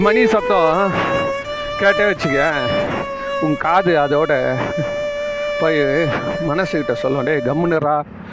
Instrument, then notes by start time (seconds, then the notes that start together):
violin
0.00 A4
0.38 B4
0.73 C#5
1.44 D5
2.19 E5
2.51 D5
2.89 C#5
3.64 D5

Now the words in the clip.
மணி சத்தம் கேட்டே வச்சுக்க உன் காது அதோட போய் மனசுக்கிட்ட சொல்லும் டேய் கம்முனுரா